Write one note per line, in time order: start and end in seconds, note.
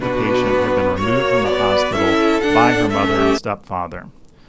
0.00 0.49 B2
0.00 0.97 D4
0.00 0.95 F#4
0.00 0.97 B4
0.49 0.98 B3
0.95 1.48 A#3
0.95 1.94 F#4
0.95 1.68 C#5
0.95 1.45 C#5
1.45 1.92 B3
1.45 1.92 D5
1.73 1.94 B4
1.92 2.40 C#4
1.92 2.42 E4
1.92 3.15 A4
1.92 2.40 E5
2.40 2.90 D4
2.40 2.89 F#5
2.90 3.38 A3
2.90 3.38 C#4
2.90 3.38 E5
3.15 3.38 G4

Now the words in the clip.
the patient had been removed from the hospital by her mother and stepfather.